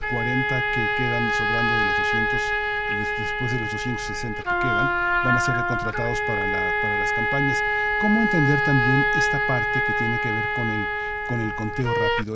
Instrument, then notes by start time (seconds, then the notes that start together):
oboe
0.02 G#4
4.44 F4
5.93 G#4
11.84 A#4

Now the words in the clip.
40 que quedan sobrando de los 200 después de los 260 que quedan van a ser recontratados para la para las campañas. Cómo entender también esta parte que tiene que ver con el con el conteo rápido